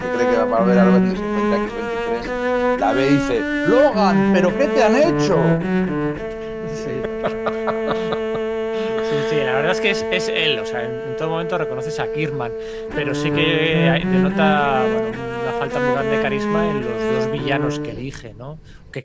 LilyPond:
\new Staff \with { instrumentName = "cello" } { \time 4/4 \tempo 4 = 107 b4 fis4 gis4 ais4 | b4 cis'4 d'4 g4 | a4 d8 e8 fis8 d8 a4~ | a1~ |
a1~ | a2. d'16 d8.~ | d8 e8 fis8 g8 a4 ais4 | b8 a8 gis4 a4 d4 | }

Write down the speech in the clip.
que cree que va a ver a Lobezno y se encuentra X23, la ve y dice, Logan, ¿pero qué te han hecho? Sí. Sí, sí, la verdad es que es, es él, o sea, en, en todo momento reconoces a Kirman, pero sí que hay- denota, bueno, una falta muy grande de carisma en los dos villanos que elige, ¿no? Que